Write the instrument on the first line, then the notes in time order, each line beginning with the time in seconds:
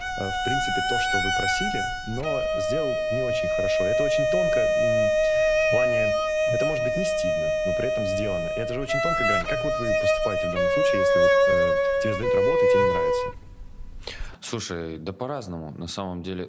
violin
0.00 F#5
2.23 D#5
8.87 E5
9.45 D#5
10.55 C#5
12.22 B4